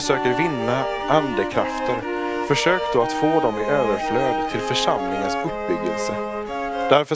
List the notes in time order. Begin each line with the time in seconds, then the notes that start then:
0.00 D4 F#4 D5 A5
0.52 A#3 G4 A#5
1.02 D4
1.27 F4
1.51 C4 D#4 C5 G#5
1.99 D4 F4 A#4 A#5
2.50 A#3 A#4 D5
2.98 D#4 D#5 G5
3.49 G#3 C5 G#5
3.99 D#4 A#4 G5
4.47 C4 G#4 G#5
4.95 C#4 C#5 F5
5.11 D#5
5.22 C#5
5.45 G#3 C5 D#5
6.46 C#4 C#5 F5
6.72 C5